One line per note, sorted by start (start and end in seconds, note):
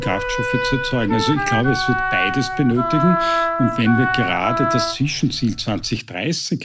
0.00 1.08 B4
1.08 1.35 A4
1.35 1.63 G4
1.63 2.74 F#4
2.75 3.84 E4
3.84 4.39 F#4
4.41 4.97 E4